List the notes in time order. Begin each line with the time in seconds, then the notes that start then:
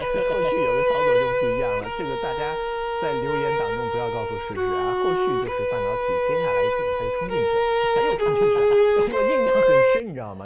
0.00 B4
1.83 A#4
4.55 F#4
5.47 B4
7.28 A#4
8.19 G#4
9.12 C5